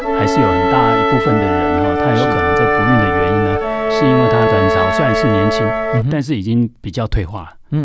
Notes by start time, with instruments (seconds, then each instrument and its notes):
0.00 bassoon C#4, clarinet A4, oboe E5, flute A5
1.23 bassoon D4, flute F#5
1.83 oboe D5
2.41 bassoon D3
3.59 bassoon A3, oboe C#5, flute E5